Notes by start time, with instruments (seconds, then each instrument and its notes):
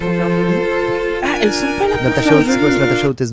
0.00 cello F3, viola F4, violin A4 C5
0.61 cello F4
1.23 cello D4, violin A#4 G#5
1.84 viola D#4, cello D#4, violin G5
2.46 cello D4, viola F4, violin F5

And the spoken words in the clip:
pour faire joli. Ah, elles sont pas là pour Natasha, faire quoi, joli. c'est Natasha hôtesse